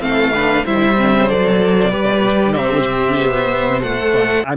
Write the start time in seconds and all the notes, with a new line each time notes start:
0.00 A3 C4 A4 F5
0.33 D4 B4
0.65 G3 E4 C5 E5
0.96 C4
1.27 F#3 A4 D5
1.90 G3 G4 B4
2.55 C4 C5 E5
3.18 B3
3.80 A3 A4 F#5